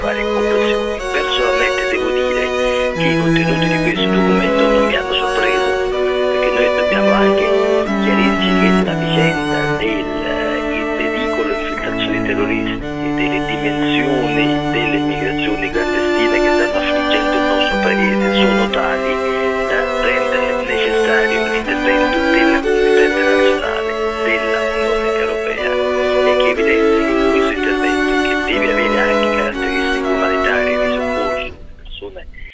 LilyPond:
<<
  \new Staff \with { instrumentName = "violin" } { \time 4/4 \tempo 4 = 61 dis''4 fis''4 dis''4 gis''4 | e''4 fis''4 d''2 | e''4 fis''4 e''2~ | e''4 fis''2. |
a''4 g''4. f''8 e''4~ | e''4 fis''4 g''4 fis''4 | e''2 d''4 e''4 | fis''4 e''4 fis''8 e''8 d''8 e''8 | }
  \new Staff \with { instrumentName = "violin" } { \time 4/4 b'4 cis''4 b'2 | ais'8 b'8 cis''4 b'2 | a'1~ | a'1 |
d''2 b'4 c''4~ | c''2 b'4 a'8 b'8 | cis''2 b'4 a'8 g'8 | fis'4 b'4 fis'2 | }
  \new Staff \with { instrumentName = "viola" } { \time 4/4 gis'4 fis'2 e'8 dis'8 | cis'4 fis'2 g'4 | cis'4 d'2. | cis'4 d'2. |
f'4 d'4 g'2~ | g'4 a'4 d'8 e'8 fis'8 g'8 | a'2 fis'4 e'4 | d'2 cis'4 b4 | }
  \new Staff \with { instrumentName = "cello" } { \time 4/4 gis4 ais4 b4 e4 | fis8 gis8 ais4 b4 g8 a8 | g8 fis8 e8 d8 a2 | a,4 d2. |
d'4 b4 g4 c'4 | b4 a4 b8 cis'8 d'4 | a2 b4 cis'4 | d'4 gis4 ais4 b4 | }
>>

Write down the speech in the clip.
varie opzioni. Personalmente devo dire che i contenuti di questo documento non mi hanno sorpreso, perché noi dobbiamo anche chiarirci che la vicenda del eh, pericolo infiltrazioni terroristiche, delle dimensioni delle immigrazioni clandestine che stanno affliggendo il nostro paese sono tali da rendere necessario l'intervento della comunità internazionale, della Unione Europea. E che è evidente che questo intervento, che deve avere anche caratteristiche umanitarie di soccorso delle persone